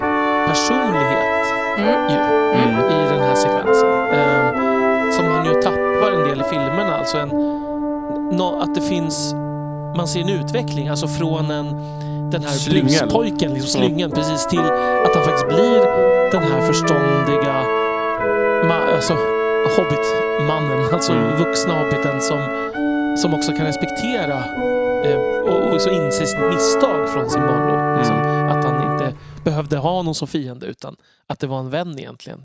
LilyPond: <<
  \new Staff \with { instrumentName = "trumpet" } { \time 4/4 \tempo 4 = 66 d''4 e''4 g''2 | f''4 e''4 d''4 e''4 | fis''1~ | fis''1 |
d''4 e''4. d''8 cis''4 | b'4 cis''2 e''4~ | e''4 fis''2. | e''2 d''2 | }
  \new Staff \with { instrumentName = "horn" } { \time 4/4 a'2 d''4 b'4 | a'4 g'8 a'8 b'4 a'4~ | a'1~ | a'1 |
b'2 a'8 gis'8 a'4 | b'4 a'2.~ | a'2. b'4~ | b'4 a'2. | }
  \new Staff \with { instrumentName = "trombone" } { \time 4/4 fis'4 e'4 d'4 e'8 d'8 | c'8 d'8 e'8. f'16 g'4 e'4 | d'1~ | d'2.~ d'8 e'8 |
fis'4 b4 e'2~ | e'2. cis'4~ | cis'4 d'2.~ | d'4 cis'4 fis'2 | }
  \new Staff \with { instrumentName = "tuba" } { \time 4/4 d'4 cis'4 b8 a8 g4 | a8 b8 c'4 b4 cis'4 | d'2 d2~ | d2 d'4. cis'8 |
b8 a8 gis8 fis8 e4 a4 | gis4 a2.~ | a4 d'4 cis'4 b8 a8 | g4 a4 d2 | }
>>